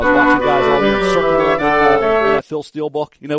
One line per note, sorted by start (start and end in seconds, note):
0.00 0.58 B3
0.00 0.38 D4
0.00 0.40 F#4
0.00 0.41 B4
0.38 0.78 F#4
0.38 1.38 B4
0.38 1.21 D5
0.58 0.78 A3
0.78 0.98 G3
0.78 1.59 G4
0.98 1.18 F#3
1.19 1.59 E3
1.19 1.59 E5
1.38 1.57 C#5
1.57 1.99 D3
1.57 2.20 A4
1.57 1.97 D5
1.57 1.99 F#5
1.99 2.39 A3
1.99 2.39 C#5
1.99 2.39 E5
2.20 2.39 G4